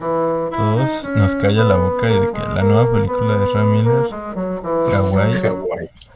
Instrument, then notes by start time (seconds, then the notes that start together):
bassoon
0.00 E3
0.50 E4
0.76 D#4
1.02 C#4
1.55 B3
2.08 A#3
2.32 G#3
2.59 A#3
3.06 B3
3.83 A#3
4.10 G#3
4.34 F#3
4.62 E3
5.12 F#3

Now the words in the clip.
Todos nos calla la boca y de que la nueva película de Ray Miller, Hawaii. Hawaii.